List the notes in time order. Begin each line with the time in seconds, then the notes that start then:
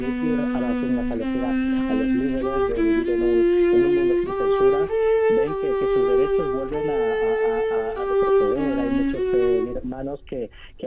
0.00 B3
1.21 C4
2.41 G4
2.77 E4
3.04 F4
4.26 G4
4.89 A4
5.47 G4
6.73 A4
7.96 G4
8.55 C#4
9.14 F#4